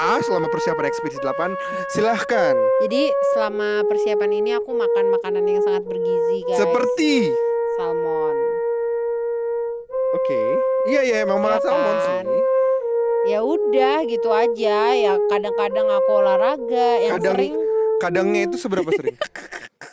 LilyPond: \new Staff \with { instrumentName = "horn" } { \time 4/4 \tempo 4 = 103 ais'2 cis''2 | c''4 cis''4 gis'2 | ais'4 gis'4 ais'4 b'4 | ais'1~ |
ais'4 c''2 cis''4~ | cis''4 c''4 ais'4 gis'4 | ais'4 gis'4. ais'8 c''4~ | c''8 ais'4 a'16 g'16 a'4 f'4 | }